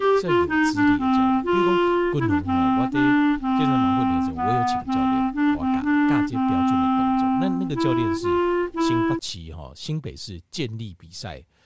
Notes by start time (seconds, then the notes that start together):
0.00 G4
0.25 F4
0.47 D#4
0.73 D4
0.98 C4
1.43 F4
2.18 E4
2.28 D4
2.44 C4
2.90 D4
3.40 C4
4.34 B3
4.85 C4
5.33 D4
5.57 C4
5.81 D4
6.30 C4
7.72 E4
8.20 F4
8.73 E4